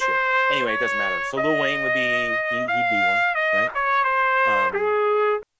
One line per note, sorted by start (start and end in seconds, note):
0.00 0.66 C5
0.66 1.33 C#5
1.36 2.67 D#5
2.67 3.35 F5
3.35 3.68 D#5
3.74 4.04 C#5
4.04 4.71 C5
4.73 5.40 G#4